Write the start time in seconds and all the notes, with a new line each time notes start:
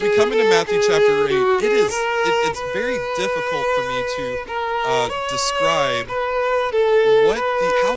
0.00 G#4
0.31 A4
0.66 G#4
1.30 F#4
1.61 G#4
1.89 A#4
2.54 B4
4.47 A#4
5.09 C#5
6.08 B4
6.72 A4
7.35 B4